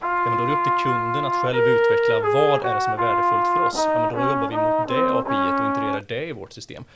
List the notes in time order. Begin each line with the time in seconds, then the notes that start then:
0.02 F4
1.52 A#4
2.23 G#4
2.63 F#4
2.98 F4
3.76 D#4
4.14 C#4
4.52 D#4
4.87 C4
5.26 C#4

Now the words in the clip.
Ja, men då är det upp till kunden att själv utveckla vad är det som är värdefullt för oss. Ja, men då jobbar vi mot det API och integrerar det i vårt system.